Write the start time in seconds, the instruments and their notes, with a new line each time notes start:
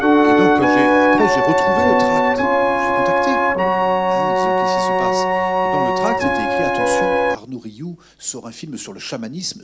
0.00 tuba D4, trombone F#4, horn A4, trumpet F#5
0.61 horn B4, trumpet G#5
1.18 tuba C#4, horn C#5, trumpet A5
1.78 tuba B3
2.37 tuba C#4, trombone F4, trumpet G#5
3.55 tuba F#3, trombone F#4, trumpet A#5
6.20 tuba C#4, trombone F4, trumpet G#5
6.77 horn B4